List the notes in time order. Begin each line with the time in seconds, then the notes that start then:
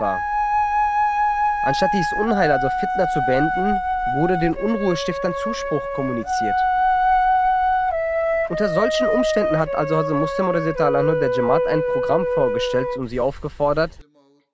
0.00 G#5
2.25 F#5
4.54 C#5
6.24 F#5
7.91 E5
8.49 D#5
9.65 C#5
10.75 B4